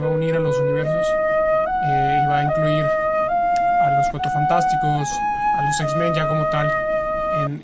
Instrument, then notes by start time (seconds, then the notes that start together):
flute
0.00 B4
0.83 D#5
1.66 F#5
2.48 D#5
3.28 F5
4.16 F#5
4.97 G#5
5.81 D#5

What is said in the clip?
va a unir a los universos eh, y va a incluir a los Cuatro Fantásticos, a los X-Men ya como tal en,